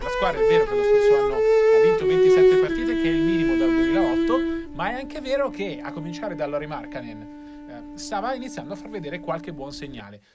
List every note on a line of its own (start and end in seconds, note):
0.01 0.35 B4
0.36 0.66 A4
0.66 1.32 G#4
1.32 1.99 A4
1.99 2.65 F#4
2.67 4.65 E4
4.65 9.98 D4